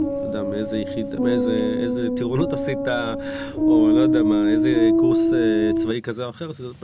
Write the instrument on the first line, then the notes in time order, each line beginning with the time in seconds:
tuba
0.00 C#4
1.17 B3
2.36 C#4
3.57 D#4
4.72 E4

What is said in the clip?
אתה יודע, מאיזה יחיד, מאיזה איזה טירונות עשית, או אני לא יודע מה, איזה קורס אה, צבאי כזה או אחר, זה